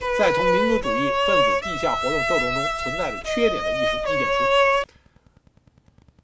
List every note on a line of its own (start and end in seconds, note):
0.00 0.81 B4
0.83 1.61 C#5
1.61 3.24 E5
3.24 4.05 D#5
4.05 4.84 C#5